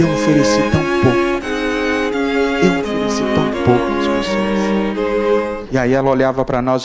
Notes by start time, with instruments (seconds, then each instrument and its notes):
0.00 cello G#3, viola D#4, violin C5 G#5
0.70 cello C#4, viola F4, violin C#5
1.40 cello C4, viola D#4, violin G#4 F#5
2.12 viola C#4, cello C#4, violin F5
2.84 cello G#3, viola C4, violin D#5
3.19 violin F#4
3.52 cello A#3, viola C#4, violin F4 C#5
3.87 cello G#3
4.24 cello G3, viola D#4, violin A#4
4.94 cello G#3, violin G#4 C5